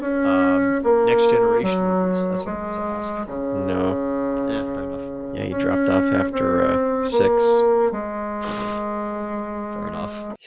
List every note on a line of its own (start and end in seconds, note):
0.00 0.81 C#4
0.83 1.62 A#3
1.62 2.43 F#3
2.45 3.26 G#3
3.27 5.49 C#3
5.49 6.30 C#4
6.32 7.11 C4
7.11 7.91 A#3
7.91 10.35 G#3